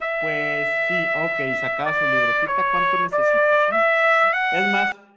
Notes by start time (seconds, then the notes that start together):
0.01 E5
1.84 D5
2.47 C#5
3.12 D5
3.71 E5
4.33 F#5